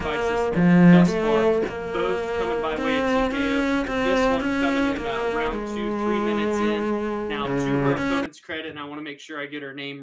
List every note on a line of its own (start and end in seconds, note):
0.00 0.53 A#3
0.55 1.07 F3
1.07 1.62 A3
1.68 2.77 A#3
2.77 3.31 C4
3.31 3.86 C#4
3.87 4.40 C4
4.40 4.95 C#4
4.96 5.51 A#3
5.51 7.44 G#3
7.44 7.97 C#3
7.97 8.24 C#4